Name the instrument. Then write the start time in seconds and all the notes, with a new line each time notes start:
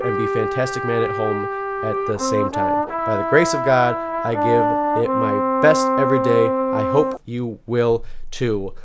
trombone
0.00 G4
2.17 C4
2.51 D4
2.89 E4
4.32 D4
5.03 C4